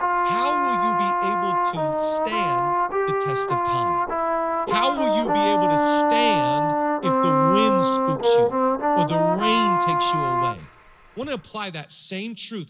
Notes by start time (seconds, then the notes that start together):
0.00 F4
1.75 D#4
2.31 F4
2.91 G4
3.49 F4
4.09 E4
4.70 F4
4.96 D#4
5.27 D4
7.01 C4
8.20 A#3
8.49 C4
8.79 D4
9.09 D#4
9.38 F4